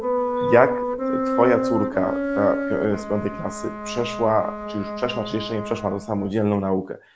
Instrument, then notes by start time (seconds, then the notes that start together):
bassoon
0.00 B3
0.97 C4
1.92 C#4
2.90 G#3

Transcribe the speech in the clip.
Jak twoja córka, ta z piątej klasy, przeszła, czy już przeszła, czy jeszcze nie przeszła tą samodzielną naukę?